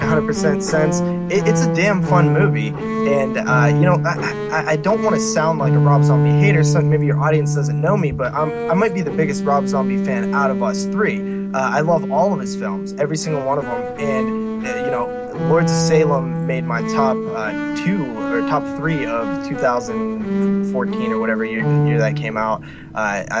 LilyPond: \new Staff \with { instrumentName = "double bass" } { \time 4/4 \tempo 4 = 86 a8 g8 f4 e4 d4 | a4 d4 gis4 a4 | d1 | ais4 g2.~ |
g2. c'8 b8 | a4 b4 e2 | a4 d'4 cis'4 d'8 cis'8 | b8 a8 g4 a4 d4 | }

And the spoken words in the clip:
100% sense. It, it's a damn fun movie. And uh, you know i, I, I don't want to sound like a rob zombie hater. So maybe your audience doesn't know me but I'm, i might be the biggest rob zombie fan out of us three. Uh, i love all of his films every single one of them and you know lords of salem made my top uh, two or top three of 2014 or whatever year, year that came out uh, I,